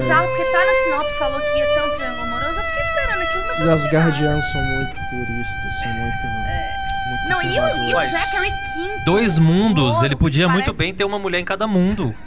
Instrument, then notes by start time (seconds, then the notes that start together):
violin
0.00 C5
1.00 D5
1.98 E5
3.95 F#5
4.95 G5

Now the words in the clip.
bizarro, porque tá na sinopse, falou que ia ter um triângulo amoroso. Eu fiquei esperando aquilo, mas não nada. asgardianos são muito puristas, são muito. muito Não, e o, e o Zachary Quinto? Dois mundos, ele podia parece- muito bem ter uma mulher em cada mundo.